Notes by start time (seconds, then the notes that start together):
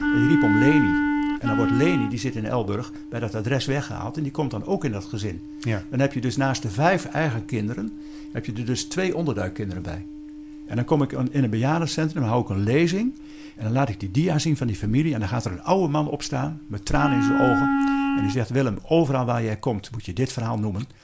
0.00 D4
1.42 C#4
2.11 D4
16.96 C#4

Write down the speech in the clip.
En die riep om Leni. En dan wordt Leni, die zit in Elburg, bij dat adres weggehaald. En die komt dan ook in dat gezin. Ja. Dan heb je dus naast de vijf eigen kinderen, heb je er dus twee onderduikkinderen bij. En dan kom ik in een bejaardencentrum, hou ik een lezing. En dan laat ik die dia zien van die familie. En dan gaat er een oude man opstaan, met tranen in zijn ogen. En die zegt, Willem, overal waar jij komt, moet je dit verhaal noemen.